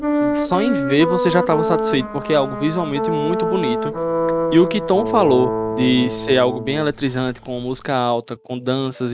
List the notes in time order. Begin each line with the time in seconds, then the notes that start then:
0.00 D4
0.48 C#4
0.98 B3
1.48 A3
1.97 G#3
2.93 A3
3.93 E3
4.92 A2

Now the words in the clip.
só em ver você já estava satisfeito, porque é algo visualmente muito bonito. E o que Tom falou de ser algo bem eletrizante, com música alta, com danças